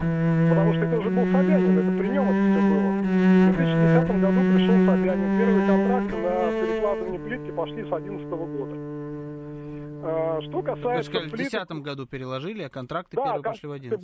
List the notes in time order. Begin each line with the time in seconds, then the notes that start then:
0.00 E3
1.02 F#3
2.02 G3
3.03 F#3
3.55 E3
4.07 F#3
5.07 G3
6.11 A3
7.11 D3